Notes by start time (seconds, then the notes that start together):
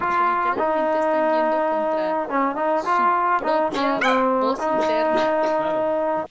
0.00 F4
0.58 D#4
2.29 C#4
2.55 D#4
2.84 F4
3.43 D#4
3.74 C#4
4.01 C4
4.58 D#4